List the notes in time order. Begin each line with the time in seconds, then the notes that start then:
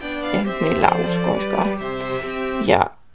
0.00 B3 D4 D5 G5
0.22 F5
0.43 C4 G4 C5 E5
0.87 F3 A4 D5
1.33 G3 G4 B4
1.78 C3 C5 E5
2.21 C4 G4